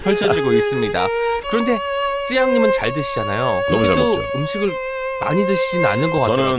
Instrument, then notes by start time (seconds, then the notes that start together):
violin
0.03 G#4
0.94 A#4
1.43 C#5
2.34 C5
2.80 C#5
4.67 C5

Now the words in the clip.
펼쳐지고 있습니다. 그런데 찌양님은 잘 드시잖아요. 너무 잘 먹죠. 음식을 많이 드시진 않는 것 같더라고요.